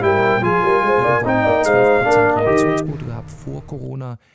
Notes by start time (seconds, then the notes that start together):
0.00 G3 E4 A#4 G5
0.40 F3 F4 G#4 G#5
0.62 G3 A#4
0.82 G#3 C5
1.01 A#3 D5
1.24 C4 D#4 D#5 G5
1.43 A#3 D5
1.64 G#3 C5 F5
2.03 A#3 D4 A#4
2.35 D#5
2.45 D#3 G4